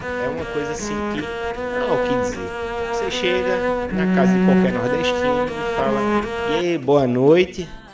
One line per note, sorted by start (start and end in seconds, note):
0.00 0.37 B3
0.40 0.79 A#3
0.79 1.18 G#3
1.19 1.54 A#3
1.54 2.32 B3
2.35 3.11 A#3
3.11 3.89 B3
3.91 4.69 F#3
4.70 5.48 B3
5.48 5.84 A#3
5.84 6.23 G#3
6.23 6.61 A#3